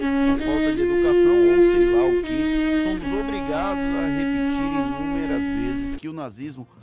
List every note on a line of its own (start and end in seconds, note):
0.00 0.38 C#4
0.39 0.76 D#4
0.76 2.23 F4
2.23 2.98 D#4
3.02 5.98 C#4